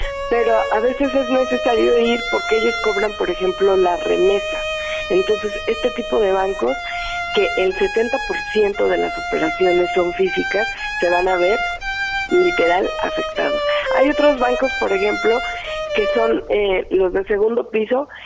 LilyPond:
\new Staff \with { instrumentName = "violin" } { \time 4/4 \tempo 4 = 117 cis''2 dis''2 | f''2 dis''2~ | dis''1~ | dis''4 f''2 gis''4~ |
gis''4 f''2. | g''4 gis''4 f''4 g''4 | f''4 dis''4 d''4 c''8 d''8 | dis''8 g''8 f''4. dis''8 d''4 | }